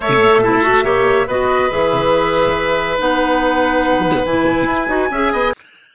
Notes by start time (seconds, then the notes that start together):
0.00 A3 A4 C#5 E5
0.42 E4 A4
0.62 F#4
0.83 A#3 G4 C#5
1.27 B3 F#4 B4 D#5
1.70 E3 G#4 E5
2.98 B3 D#4 F#5
4.25 E3 E4 G#5
4.65 E4
4.87 D#4 F#4
5.10 C#4 G#4 E5
5.32 B3 D#5